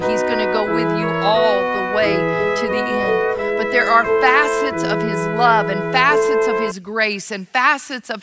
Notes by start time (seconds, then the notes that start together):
0.00 B3 D#4 F#4 B4
0.65 E3 E4 G#4
1.01 A#4 C#5
1.33 B3 F#4 B4 D#5
2.01 E3 G#4 E5
2.38 G#3
2.67 B3 F#4 D#5
3.05 A3
3.36 G#3 E4 E5
4.03 A3 A4 C5
4.71 E3 G#4 B4
6.06 A3 A4 C5